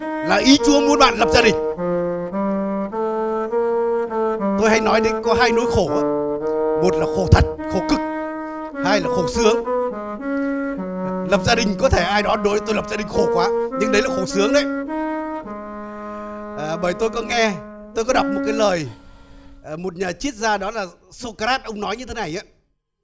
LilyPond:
\new Staff \with { instrumentName = "bassoon" } { \time 4/4 \tempo 4 = 103 dis'4 ais4 dis4 f4 | g4 a4 ais4 a8 g8 | a4 ais4 d4 dis4~ | dis4 dis'2 cis'8 b8 |
ais8 b8 gis8 cis'4 fis4.~ | fis8 gis2 ais4 c'8~ | c'8 cis'4 dis'4 gis4.~ | gis2. cis'4 | }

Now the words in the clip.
là ý Chúa muốn bạn lập gia đình. Tôi hay nói đến có hai nỗi khổ á. Một là khổ thật, khổ cực. Hai là khổ sướng. Lập gia đình có thể ai đó đối tôi lập gia đình khổ quá, nhưng đấy là khổ sướng đấy. À, bởi tôi có nghe, tôi có đọc một cái lời à, một nhà triết gia đó là Socrates ông nói như thế này á